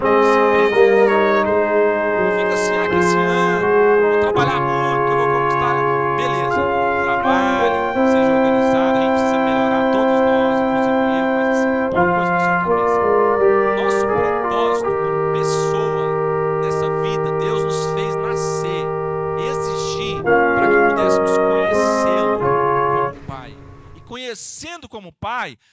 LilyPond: <<
  \new Staff \with { instrumentName = "trumpet" } { \time 4/4 \tempo 4 = 83 dis''4. cis''8 c''2~ | c''2 cis''2~ | cis''4 f''4 g''2~ | g''1~ |
g''8 f''4 d''2~ d''8~ | d''8 dis''2.~ dis''8~ | dis''1 | f''4 dis''2 cis''4 | }
  \new Staff \with { instrumentName = "horn" } { \time 4/4 gis'4 ais'4 gis'2~ | gis'1~ | gis'2 cis''4 c''4~ | c''1~ |
c''4. ais'2~ ais'8~ | ais'1~ | ais'1 | f'4 ais'4 gis'2 | }
  \new Staff \with { instrumentName = "trombone" } { \time 4/4 c'4 ais8 dis'2~ dis'8 | f'4 fis'8 dis'8 f'2~ | f'2. e'4~ | e'1~ |
e'8 f'2 g'4 gis'8 | f'8 g'2.~ g'8~ | g'1 | cis'2 c'4 f'4 | }
  \new Staff \with { instrumentName = "tuba" } { \time 4/4 gis4 g4 gis4 fis4 | f4 gis4 cis2~ | cis4 cis'4 c'8 ais8 c'4~ | c'1~ |
c'8 f4 ais8 gis8 g4 ais8~ | ais8 dis2.~ dis8~ | dis1 | ais8 gis8 fis4 gis4 cis4 | }
>>